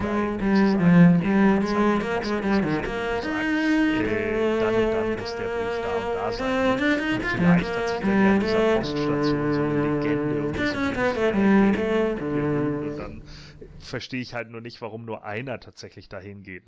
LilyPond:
\new Staff \with { instrumentName = "cello" } { \time 4/4 \tempo 4 = 148 gis4 g4 f4 g4 | gis4 ais8 gis8 g8 dis8 ais4 | dis'2 a2~ | a8. ais2. c'16~ |
c'8. d'8 dis'8 f'8 f8 ais4 g16~ | g8. a4 d2~ d16~ | d2 d'8 cis'8 b8 a8 | g4 a4 d2 | }